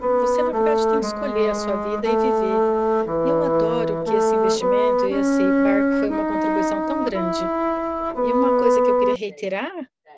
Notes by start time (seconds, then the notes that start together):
0.00 B3
0.52 A3
1.01 G#3
2.03 A3
3.05 E3
4.04 A3
4.59 B3
5.08 C#4
6.08 D#4
7.13 E4
8.14 B3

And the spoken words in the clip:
Você, na verdade, tem que escolher a sua vida e viver. E eu adoro que esse investimento e esse barco foi uma contribuição tão grande. E uma coisa que eu queria reiterar